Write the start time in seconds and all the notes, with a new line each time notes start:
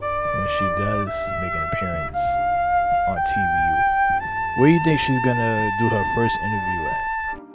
0.00 D5
1.06 E5
2.12 F5
3.15 G5
4.19 A5